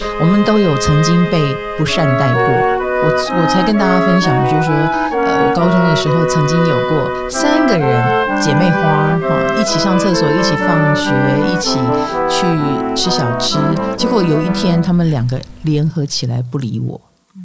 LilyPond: <<
  \new Staff \with { instrumentName = "flute" } { \time 4/4 \tempo 4 = 129 dis''1 | e''4 fis''4 dis''4 gis''4 | e''4 fis''4 gis''4 fis''4 | e''4 dis''2~ dis''8. e''16~ |
e''8. fis''4 g''2 e''16~ | e''4~ e''16 d''8 c''4 d''4 b'16~ | b'4 a'4 g'4 fis'4~ | fis'4 e'4 dis'4 e'4 | }
  \new Staff \with { instrumentName = "oboe" } { \time 4/4 c''1 | cis''2 b'4 dis''4 | cis''4. b'4. cis''4 | ais'4 b'2~ b'8. g'16~ |
g'8. c''4. b'4. c''16~ | c''8. b'4 a'2 g'16~ | g'8 fis'8 e'2. | dis'4 e'8 c'8 b2 | }
  \new Staff \with { instrumentName = "clarinet" } { \time 4/4 gis'1~ | gis'4 fis'2 dis'4 | gis'4 fis'4 e'8 dis'8 cis'4 | fis'2.~ fis'8. e'16~ |
e'8. a'4 d'4 g'4~ g'16~ | g'8. e'2 d'4~ d'16~ | d'4 c'4 b4 c'4 | b8 a8 g4 fis8 g16 a16 g4 | }
  \new Staff \with { instrumentName = "bassoon" } { \time 4/4 gis1 | cis'4 ais4 b4 c'4 | cis'4 dis'4 e'4 ais4 | fis4 b2~ b8. c'16~ |
c'8. a4 g2 c'16~ | c'8. gis4 a8 g8 fis4 g16~ | g4 c8 d8 e4 a,4 | b,4 c8 a,8 b,4 e,4 | }
>>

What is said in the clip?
我们都有曾经被不善待过。我我才跟大家分享，就是说，呃，我高中的时候曾经有过三个人姐妹花哈，一起上厕所，一起放学，一起去吃小吃。结果有一天，他们两个联合起来不理我，